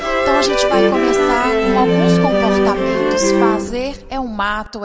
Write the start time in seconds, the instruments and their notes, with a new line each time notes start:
0.00 cello E4, viola G4, violin C5 E5
0.24 cello F4
0.48 cello G4, violin B4 D5
0.70 cello G3, viola F4, violin A4
0.93 cello C4, viola E4, violin G4 E5
1.15 cello B3, viola D4
1.38 cello A3, viola C4, violin A4
1.62 cello G3
1.85 cello F3, violin D5
2.29 cello G3, viola B3, violin G4
2.75 cello A3, viola C4, violin C5
2.94 viola D4, violin F#4
3.19 cello G3, viola E4, violin G4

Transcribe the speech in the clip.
Então a gente vai começar com alguns comportamentos. Fazer é um ato,